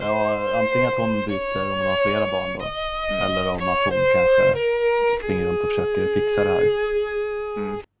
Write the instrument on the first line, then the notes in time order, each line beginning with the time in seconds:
violin
0.00 C5
1.29 C#5
2.59 D#5
3.59 C#5
3.90 C5
4.54 A#4
5.21 G#4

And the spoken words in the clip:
Ja, antingen att hon byter om hon har flera barn då. Mm. Eller om att hon kanske springer runt och försöker fixa det här Mm.